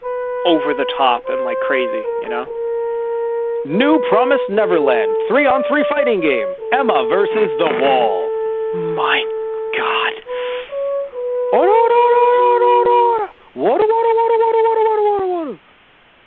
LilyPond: \new Staff \with { instrumentName = "horn" } { \time 4/4 \tempo 4 = 146 b'2. c''4~ | c''4 ais'8 a'8 ais'2~ | ais'4 b'2 a'4~ | a'4 d''2 cis''4 |
a'1~ | a'1~ | a'4 b'4 cis''4 b'4~ | b'4 ais'4 fis'2 | }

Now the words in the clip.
over the top and like crazy, you know? New Promised Neverland three on three fighting game. Emma versus the Wall. My God. Order, order, order, order, order. Water, water, water, water, water, water, water, water.